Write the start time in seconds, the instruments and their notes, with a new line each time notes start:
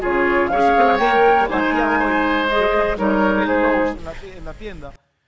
0.00 bassoon C#3, clarinet F4, oboe G#4, flute C#5
0.47 bassoon C#4, clarinet G#4, oboe C#5, flute F5
0.76 bassoon C4
0.97 bassoon A#3, clarinet A#4, flute G5
1.49 bassoon G#3, clarinet D#4, oboe C5, flute G#5
1.74 oboe A#4
1.99 oboe C5
2.47 clarinet G#4, flute D#5
2.97 bassoon G3, clarinet D#4, oboe A#4, flute C#5
3.45 bassoon G#3, oboe G#4, flute C5